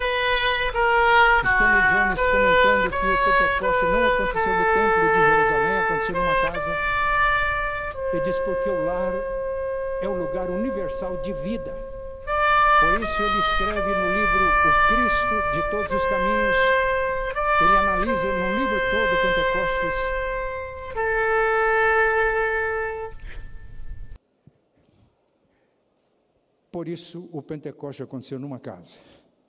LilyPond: \new Staff \with { instrumentName = "oboe" } { \time 4/4 \tempo 4 = 83 b'4 ais'4 fis'4 b'4 | cis''4 b'4 a'2~ | a'8 c''8 d''2 c''4~ | c''1~ |
c''4 d''4 dis''4 d''4~ | d''2 c''2 | d''4 c''2.~ | c''4 a'2. | }